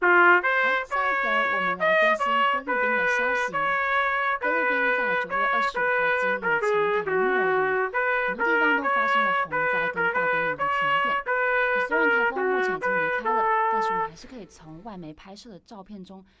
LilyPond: \new Staff \with { instrumentName = "trumpet" } { \time 4/4 \tempo 4 = 136 f'4 c''4 cis''2 | dis''4 cis''4 b'2 | cis''2 b'2 | cis''4 b'4. ais'8 gis'4 |
fis'2 b'4 ais'4 | cis''4. b'4 ais'8 b'4 | cis''4. b'4. ais'4 | fis'4 b'4 a'2 | }